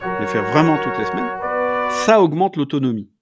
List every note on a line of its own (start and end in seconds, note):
0.00 1.42 F#3
0.00 2.07 F#4
0.00 1.38 A#4
0.00 1.39 C#5
1.38 2.07 B3
1.38 2.07 B4
1.38 2.07 D5